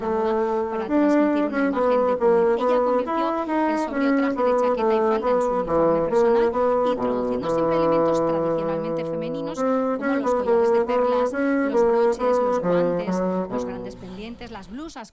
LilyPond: \new Staff \with { instrumentName = "bassoon" } { \time 4/4 \tempo 4 = 138 a2 d'4. cis'8 | b4 ais4 b4 e'4 | dis'4 cis'4 b4 a4 | b4 e4 ais4 b4 |
b,4 e2.~ | e2 c'4 cis'8 b8 | ais4 b4 cis'4 ais4 | b4 f4 fis4 b,4 | }